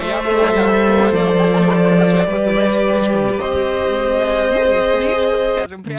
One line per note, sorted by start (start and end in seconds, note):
0.00 0.54 A3
0.00 2.25 A4
0.00 2.26 C5
0.00 1.13 E5
0.54 1.11 G3
1.12 2.25 F3
1.12 3.40 D5
2.25 3.40 G3
2.25 4.51 G4
2.25 3.40 B4
3.40 5.66 C4
3.40 5.66 C5
3.40 5.66 D#5
4.53 5.66 G#4